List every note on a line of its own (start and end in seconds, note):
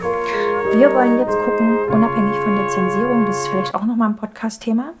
0.00 0.32 A#3
0.00 0.64 F4
0.00 1.24 A#4
0.00 1.24 C#5
0.32 0.62 G#3
0.63 1.25 G3
0.63 1.87 D#4
1.26 1.88 G#3
1.26 3.71 G#4
1.26 1.89 C5
1.87 3.71 C#3
1.87 3.71 F4
1.87 3.71 C#5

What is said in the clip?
wir wollen jetzt gucken, unabhängig von der Zensierung, das ist vielleicht auch nochmal ein Podcast-Thema.